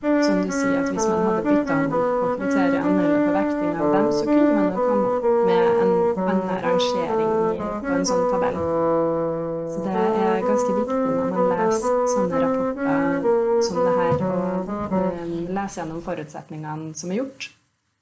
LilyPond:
\new Staff \with { instrumentName = "bassoon" } { \time 4/4 \tempo 4 = 127 d'4 cis'4 a4 d'8 cis'8 | b4 cis'4 d'2 | d4 d'4 b4 ais4~ | ais4 fis4 b4 a4 |
gis8 cis'8 b4 e2~ | e4 a4 b4 c'4 | b8 a8 b4 c'4 cis'4 | ais4 b4 fis4 gis8 fis8 | }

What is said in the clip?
som du sier, at hvis man hadde bytta om på kriteriene eller på vekting av dem, så kunne man ha kommet opp med en annen rangering på en sånn tabell. Så det er ganske viktig når man leser sånne rapporter som det her, og eh, lese gjennom forutsetningene som er gjort.